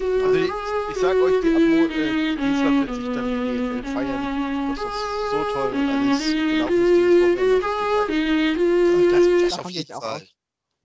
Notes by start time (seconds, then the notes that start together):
0.00 F#4
0.48 G#4
0.95 F#4
1.42 E4
1.89 D#4
2.37 C#4
2.87 B3
3.83 C#4
4.77 G#4
5.72 C#4
6.19 D#4
6.67 F4
7.36 F#4
7.61 G#4
8.09 D#4
8.55 F4